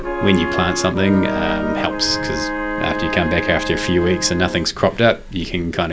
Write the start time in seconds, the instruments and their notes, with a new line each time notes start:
0.00 bassoon C#3, clarinet F4, oboe G#4, flute C#5
0.92 bassoon G3, clarinet D#4, oboe A#4, flute D#5
1.88 bassoon G#3, oboe G#4, flute C5